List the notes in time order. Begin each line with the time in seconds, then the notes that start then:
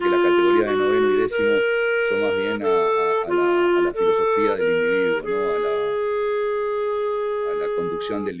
0.00 F4
0.64 F#4
1.30 A#4
2.61 A4
3.27 F4
3.93 A4
4.56 A#4
5.23 G#4